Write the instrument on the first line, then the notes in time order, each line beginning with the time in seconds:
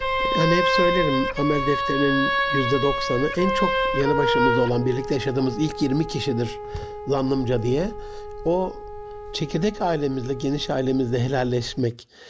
oboe
0.00 C5
1.35 C#5
3.36 C5
4.04 A#4
4.70 G#4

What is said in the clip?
Hani hep söylerim amel defterinin %90'ı en çok yanı başımızda olan birlikte yaşadığımız ilk 20 kişidir zannımca diye. O çekirdek ailemizle, geniş ailemizle helalleşmek.